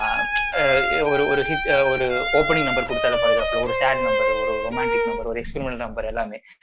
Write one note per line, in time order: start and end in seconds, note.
0.00 0.52 G#5
0.52 1.04 F5
1.05 2.09 G5
2.09 2.87 F5
2.90 3.14 D#5
3.14 3.39 D5
3.39 3.65 D#5
3.65 4.70 C5
4.71 5.23 A#4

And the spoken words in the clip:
ஒரு ஒரு ஹிட் ஒரு ஓப்பனிங் நம்பர் கொடுத்தாலும் பாடுறாப்புல ஒரு சேட் நம்பர் ஒரு ரொமான்டிக் நம்பர் ஒரு எக்ஸ்பெரிமெண்ட் நம்பர் எல்லாமே.